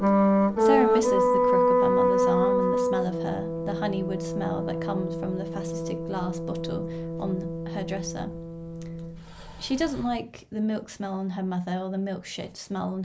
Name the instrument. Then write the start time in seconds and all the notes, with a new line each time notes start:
bassoon
0.00 G3
0.55 A3
1.02 B3
3.05 E3